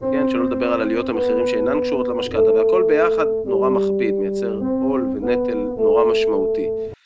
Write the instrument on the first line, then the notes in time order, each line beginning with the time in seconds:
tuba
0.01 C4
1.13 B3
2.33 A3
3.45 G3
4.59 C4
5.22 B3
5.76 A3